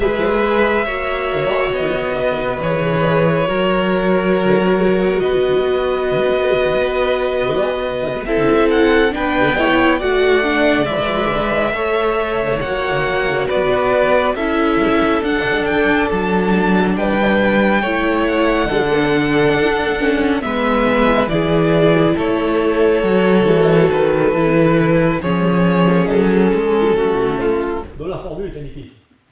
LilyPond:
<<
  \new Staff \with { instrumentName = "violin" } { \time 4/4 \tempo 4 = 69 e''2 dis''4 cis''4~ | cis''2 dis''2~ | dis''4. e''8 fis''8 g''4 fis''8~ | fis''8 e''2 fis''4 d''8~ |
d''8 e''4 fis''8 g''8 a''4 g''8~ | g''4 fis''2~ fis''8 e''8~ | e''8 d''4 cis''2 b'8~ | b'4 cis''4 a'2 | }
  \new Staff \with { instrumentName = "violin" } { \time 4/4 b'4 cis''4. b'4. | ais'2 b'2~ | b'4. a'4 b'8 cis''8 d''8~ | d''4. cis''2 b'8~ |
b'8 a'2. b'8~ | b'8 cis''4 a'2 b'8~ | b'8 gis'4 a'2~ a'8~ | a'4 gis'2 fis'8 f'8 | }
  \new Staff \with { instrumentName = "viola" } { \time 4/4 gis'4 fis'2 gis'4 | fis'1~ | fis'4. e'4 d'8 e'8 fis'8 | d'8 b'4 a'4 fis'4.~ |
fis'8 e'4 d'2~ d'8~ | d'8 e'4 d'4. cis'8 b8~ | b8 e'2 fis'4. | e'4 cis'2. | }
  \new Staff \with { instrumentName = "cello" } { \time 4/4 gis4 ais4 b4 e4 | fis2 b2~ | b4. c'4 b4 a8~ | a8 gis4 a4 ais4 b8~ |
b8 cis'4 d'4 fis4 g8~ | g8 a4 d4 d'4 gis8~ | gis8 e4 a4 fis8 e8 dis8 | e4 f4 fis8 gis8 a4 | }
>>